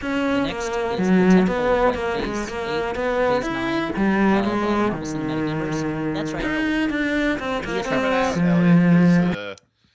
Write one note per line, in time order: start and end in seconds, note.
0.01 0.48 C#4
0.48 0.97 A#3
0.98 1.47 F#3
1.47 1.94 B3
1.94 2.19 A#3
2.24 2.48 G#3
2.48 2.95 A#3
2.95 3.42 B3
3.42 3.91 E4
3.96 4.44 G3
4.44 4.92 G#3
4.92 6.39 D#3
6.41 6.89 D#4
6.89 7.38 D4
7.39 7.63 C4
7.64 7.84 A#3
7.84 8.33 C4
8.34 9.32 F3